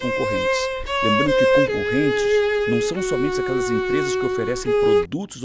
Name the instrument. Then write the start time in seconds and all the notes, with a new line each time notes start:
violin
0.00 C5
0.86 C#5
1.26 C5
1.67 G#4
2.95 F#4
4.65 G#4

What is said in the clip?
concorrentes. Lembrando que concorrentes não são somente aquelas empresas que oferecem produtos